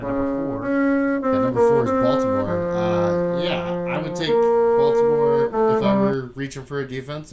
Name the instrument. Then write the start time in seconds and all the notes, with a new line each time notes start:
bassoon
0.00 C#3
0.60 C#4
1.21 C4
1.54 A#3
1.84 C4
2.46 F3
4.26 A#3
5.51 A3
5.81 G3